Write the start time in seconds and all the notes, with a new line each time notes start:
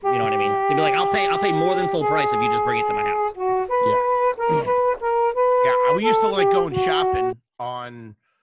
0.02 G4
1.98 G#4
3.34 F#4
3.68 B4
4.37 A#4
4.63 B4
5.00 A#4
5.33 B4
6.00 A4
6.32 G4
6.68 F#4